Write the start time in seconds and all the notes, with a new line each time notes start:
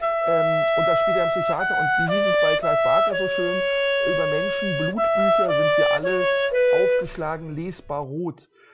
0.00 E5
1.57 F#5
2.08 D5
2.61 E5
3.11 C#5
4.96 E5
5.47 D5
6.03 C#5
6.51 B4